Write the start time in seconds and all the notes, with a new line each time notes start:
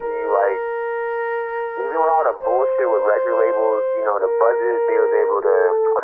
0.00 A#4
2.40 C5
4.18 A#4
5.41 A4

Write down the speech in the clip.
to you like even with all the bullshit with record labels, you know, the budget they was able to put